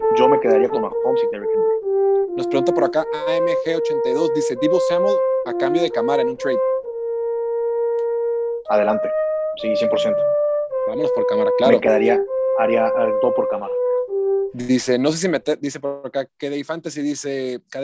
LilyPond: \new Staff \with { instrumentName = "horn" } { \time 4/4 \tempo 4 = 132 a'4 g'8 a'8 ais'4 a'4 | g'4 f'4. ais'8 c''4 | ais'2 c''2 | f'4 ais'4 c''4 ais'4~ |
ais'2. dis''4~ | dis''4 d''2~ d''8 c''8 | b'2 g'4 c''4~ | c''2 b'4 g'4 | }